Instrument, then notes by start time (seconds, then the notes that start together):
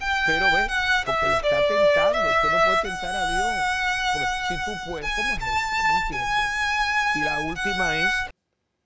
violin
0.00 G5
0.68 F#5
1.06 E5
1.43 D5
2.13 E5
2.84 F#5
5.02 G#5
5.40 A5
6.12 G#5
7.55 F#5